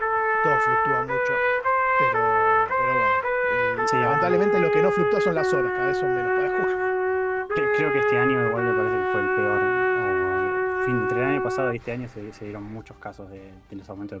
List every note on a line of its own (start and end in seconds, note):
0.00 1.07 A4
1.08 1.62 B4
1.64 2.13 C5
2.13 2.67 A4
2.69 3.22 C5
3.23 3.76 B4
3.77 4.29 A4
4.29 5.36 G#4
5.36 7.49 F#4
7.49 8.56 G#4
8.56 11.78 F#4